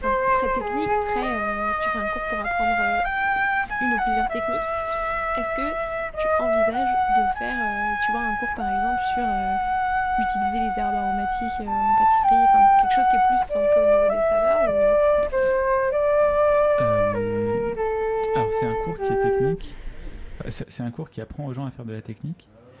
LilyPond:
\new Staff \with { instrumentName = "flute" } { \time 4/4 \tempo 4 = 98 c''4 gis'4 dis''2 | f''4 g''4 gis''8 fis''8 e''4~ | e''2 dis''8 e''8 fis''4 | gis''2 fis''2~ |
fis''2. a''4 | g''4 fis''4 d''4 e''4 | d''4 c''4 d''2 | ais'4 a'2 g'4 | }